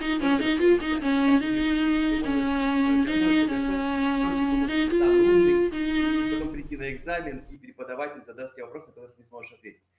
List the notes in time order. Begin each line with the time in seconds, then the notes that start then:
0.00 D#4
0.20 C#4
0.40 D#4
0.58 F4
0.80 D#4
1.01 C#4
1.40 D#4
2.24 C#4
3.06 D#4
3.47 C#4
4.68 D#4
4.89 F4
5.72 D#4